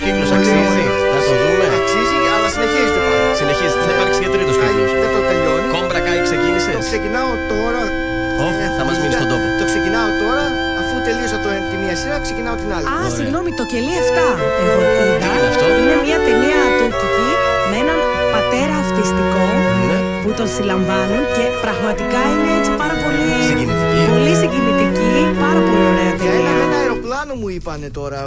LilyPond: <<
  \new Staff \with { instrumentName = "violin" } { \time 4/4 \tempo 4 = 71 g''4 d''4 e''4 f''4 | g''4 e''2 f''4 | g''1~ | g''1 |
a''4 e''8 fis''8 g''4 fis''4 | e''4 d''4 cis''2 | dis''2 e''4 fis''4 | e''8 dis''8 cis''8 b'8 cis''4 b'4 | }
  \new Staff \with { instrumentName = "violin" } { \time 4/4 b'2 cis''4 d''4~ | d''4 c''2~ c''8 b'8 | c''1~ | c''1~ |
c''8 b'8 c''4 b'4 a'8 b'8 | cis''4 b'4 ais'2 | b'1~ | b'2 ais'4 fis'4 | }
  \new Staff \with { instrumentName = "viola" } { \time 4/4 d'4 g'2 a'4 | g'2. f'4 | e'1~ | e'1~ |
e'4 a'4 d'8 e'8 fis'4 | g'8 fis'2.~ fis'8~ | fis'2 b8 cis'8 dis'8 b8 | gis'4 cis'8 dis'8 e'4 dis'4 | }
  \new Staff \with { instrumentName = "cello" } { \time 4/4 g4 g'8 fis'8 e'4 d'8 c'8 | b4 c'2 d'4 | c'1~ | c'1~ |
c'8 b8 a4 b8 cis'8 d'4 | ais4 b4 fis2 | b,4 b8 ais8 gis4 dis4 | e4 fis2 b,4 | }
>>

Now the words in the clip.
κύκλος. Πολύ Αξίζει ωραίο. να το δούμε. Αξίζει, αλλά συνεχίζεται πάλι. Συνεχίζεται. Θα Ναι. υπάρξει και τρίτος Θα- κύκλος. Δεν το τελειώνει. Κόμπρα Κάι ξεκίνησες; Το ξεκινάω τώρα. Ω, Ε, θα μας μείνει ειδικά, στον τόπο. Το ξεκινάω τώρα, αφού τελείωσα το, τη μία σειρά, ξεκινάω την άλλη. Α, Ωραία. συγγνώμη, το κελί 7 έχω είδα. Τι είναι αυτό; Είναι μια ταινία τουρκική με έναν πατέρα αυτιστικό Ναι. που τον συλλαμβάνουν και πραγματικά είναι έτσι πάρα πολύ. Συγκινητική. Πολύ συγκινητική, πάρα πολύ ωραία Για ταινία. ένα με ένα αεροπλάνο μου είπανε τώρα